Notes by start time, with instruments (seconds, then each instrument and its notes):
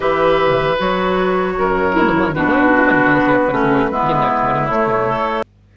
0.00 bassoon E3, clarinet G4, oboe B4, flute E5
0.78 bassoon F#3, clarinet F#4, flute C#5
1.57 bassoon F#2, oboe A#4
1.92 clarinet E4
2.34 bassoon B2, clarinet D4, oboe F#4, flute B4
3.12 bassoon B3
3.50 bassoon A3, clarinet C#4
3.90 bassoon G#3, clarinet B3, oboe E4
4.68 bassoon A3, clarinet A3, flute C#5
5.07 clarinet A4